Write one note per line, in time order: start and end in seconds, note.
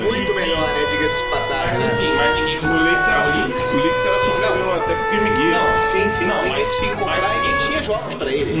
0.00 1.74 B4
1.74 2.60 A#4
2.62 3.49 F#4
3.49 4.78 B4
4.78 6.52 A4
6.52 6.95 B4
6.97 7.82 C#5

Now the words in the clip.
muito melhor, né? Diga-se de passagem, mas né? enfim, mas ninguém O conseguiu Lynx, comprar era, o Lynx. o Lynx era superior até que o Game Gear. Não, Sim, sim. Não, ninguém mas- conseguiu comprar e ninguém- não tinha jogos pra ele.